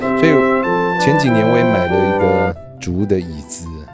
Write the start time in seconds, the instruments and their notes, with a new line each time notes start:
0.00 trombone C4, tuba C4, horn G4, trumpet E5
0.62 tuba F3, horn A4, trumpet A5
0.94 trombone D4, horn B4
1.25 tuba E3, trombone E4, horn C5, trumpet G5
1.59 tuba F3
1.87 tuba G3, trombone D4, horn B4
2.19 trumpet F5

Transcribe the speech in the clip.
所以前几年我也买了一个竹的椅子，